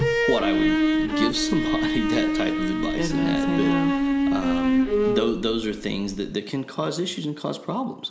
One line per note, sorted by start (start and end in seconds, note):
0.00 0.40 A#4
0.40 1.06 D#4
1.11 1.33 D4
1.33 3.10 D#4
3.10 4.41 C#4
4.41 4.85 C4
4.86 5.31 G#3